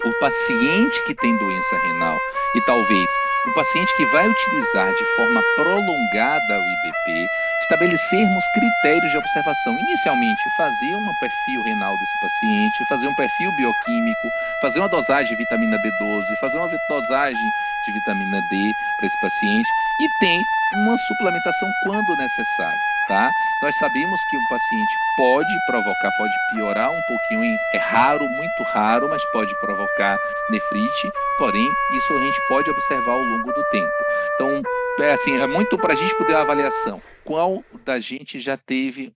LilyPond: \new Staff \with { instrumentName = "trumpet" } { \time 4/4 \tempo 4 = 52 ais'4 c''4 cis''4 c''4 | ais'4 f''4 e''4 f''4 | g''4 gis''2. | e''2. gis''4~ |
gis''4 a''4 fis''4 gis''4 | a''2 fis''4 e''4~ | e''4 d''2 cis''4~ | cis''4 d''4 b'4 a'4 | }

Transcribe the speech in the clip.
O paciente que tem doença renal, e talvez o paciente que vai utilizar de forma prolongada o IBP, estabelecermos critérios de observação. Inicialmente, fazer um perfil renal desse paciente, fazer um perfil bioquímico, fazer uma dosagem de vitamina B12, fazer uma dosagem de vitamina D para esse paciente, e tem uma suplementação quando necessário tá? Nós sabemos que o paciente pode provocar, pode piorar um pouquinho, é raro, muito raro, mas pode provocar nefrite, porém, isso a gente pode observar ao longo do tempo. Então, é assim, é muito para a gente poder avaliação qual da gente já teve